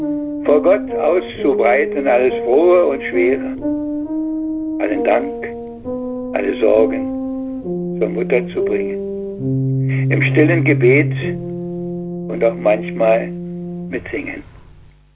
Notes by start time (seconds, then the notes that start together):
0.00 D4
0.45 C4
0.88 A#3
1.37 G#3
2.28 A#3
3.12 C4
3.61 D4
4.05 D#4
4.94 A#3
5.84 B3
6.74 C4
7.63 F3
8.54 G3
9.38 C3
11.21 F3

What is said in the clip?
vor Gott auszubreiten alles Frohe und Schwere. Allen Dank alle Sorgen zur Mutter zu bringen. Im stillen Gebet und auch manchmal mit Singen.